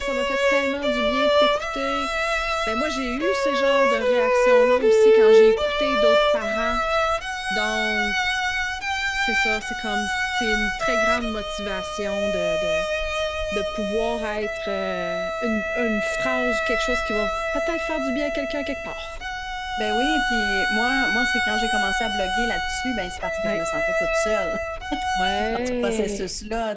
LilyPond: \new Staff \with { instrumentName = "violin" } { \time 4/4 \tempo 4 = 75 cis''4 d''4 e''2 | cis''4 b'4 a'4 d''4 | e''4 fis''2 g''4 | fis''4. e''8 dis''2~ |
dis''2 e''2~ | e''1 | fis''1~ | fis''4 e''2 fis''4 | }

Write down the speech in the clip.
ça m'a fait tellement du bien de t'écouter. Ben moi, j'ai eu ce genre de réaction-là aussi quand j'ai écouté d'autres parents. Donc, c'est ça, c'est comme, c'est une très grande motivation de, de, de pouvoir être euh, une, une phrase, quelque chose qui va peut-être faire du bien à quelqu'un quelque part. Ben oui, puis moi, moi c'est quand j'ai commencé à bloguer là-dessus, ben c'est parce que je me sentais toute seule. Ouais. Dans ce processus-là,